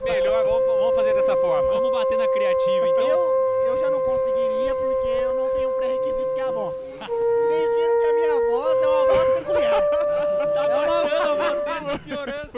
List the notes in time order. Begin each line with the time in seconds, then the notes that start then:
0.00 C5
7.07 A#4
8.62 C5
9.44 D5